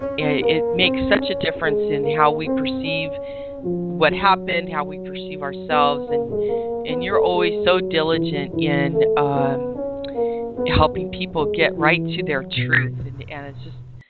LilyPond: \new Staff \with { instrumentName = "tuba" } { \time 4/4 \tempo 4 = 148 cis'8 c'8 ais4 c'4 cis'4 | gis4 ais4 c'4 cis'4~ | cis'4 f4 fis2~ | fis2 b4 ais8 gis8 |
ais4 b8 a8 gis4 fis4 | e8 fis8 e4 a4 b4 | cis'4 ais4 b4 fis4 | gis8 fis8 e4 fis4 b,4 | }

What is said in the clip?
it, it makes such a difference in how we perceive what happened how we perceive ourselves and and you're always so diligent in um, helping people get right to their truth and and it's just